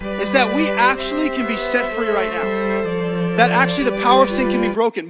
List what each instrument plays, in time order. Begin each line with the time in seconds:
0.00 cello G3, viola G4, violin B4 D5
0.92 cello C4, violin C5 E5
1.42 cello B3
1.90 cello A3, viola A4
2.41 cello G3
2.83 cello F3, violin D5
3.78 cello G3, viola G4, violin B4
4.30 viola F4